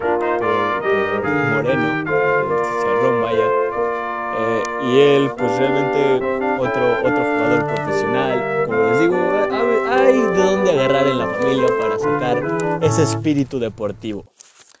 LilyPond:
<<
  \new Staff \with { instrumentName = "trumpet" } { \time 4/4 \tempo 4 = 145 ais'8 c''8 d''4 dis''4 f''4 | g''4 f''4 d''2 | c''4 d''2.~ | d''4 f''2 e''8 f''8 |
g''4 f''4. e''8 d''4 | e''4 f''4 d''4 e''4 | d''2 e''4 d''4 | c''4 b'8 c''16 d''16 b'4 a'4 | }
  \new Staff \with { instrumentName = "horn" } { \time 4/4 f'4 ais'2.~ | ais'4 c''4 ais'2 | c''4 ais'2.~ | ais'4 g'2. |
a'2. ais'4~ | ais'4 a'4 g'2~ | g'2. a'8 b'8~ | b'8 a'4 gis'16 fis'16 gis'4 e'4 | }
  \new Staff \with { instrumentName = "trombone" } { \time 4/4 d'8 dis'8 f'4 g'4 gis'4 | g'4 f'2.~ | f'1~ | f'4 d'2 c'8 d'8 |
e'4 d'2. | ais4 c'4 d'4 c'4 | b8 c'8 d'8 b8 c'4. b8 | c'8 e'8 f'8 b8 e'8 d'8 cis'4 | }
  \new Staff \with { instrumentName = "tuba" } { \time 4/4 ais2 g4 d4 | dis4 a4 ais2 | a4 ais2.~ | ais4 b2 c'4 |
cis'4 d'4 d4 g4~ | g4 a4 b4 c'4 | g8 a8 b8 g8 c'4 fis8 gis8 | a4 d4 e4 a,4 | }
>>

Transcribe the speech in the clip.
por, por moreno, el chicharrón vaya. Eh, y él pues realmente otro, otro jugador profesional, como les digo, hay de dónde agarrar en la familia para sacar ese espíritu deportivo.